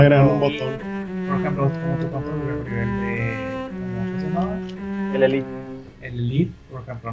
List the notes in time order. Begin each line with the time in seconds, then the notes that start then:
0.00 G#3
0.52 A3
0.81 G3
1.06 F#3
1.59 E3
2.12 D3
2.67 G3
3.17 C4
3.70 F#3
4.78 G3
5.30 C3